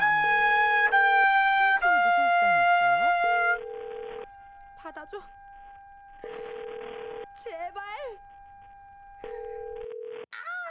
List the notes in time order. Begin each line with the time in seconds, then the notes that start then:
0.00 G#5
0.91 G5
1.81 F5
3.59 G5